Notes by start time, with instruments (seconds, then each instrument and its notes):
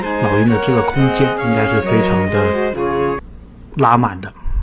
0.00 cello G#3, saxophone D#4, violin C5, trumpet G#5
0.46 cello A#3, saxophone A#4, violin C#5, trumpet F#5
0.94 cello C4, saxophone G#4, violin D#5
1.37 cello C#4, violin C#5, trumpet F5
1.82 cello F#3, saxophone A#4, trumpet D#5
2.27 cello G#3, saxophone G#4, violin C5
2.50 saxophone F#4
2.71 cello C#3, saxophone F4, violin G#4
2.77 trumpet C#5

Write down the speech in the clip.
老鹰的这个空间应该是非常的拉满的。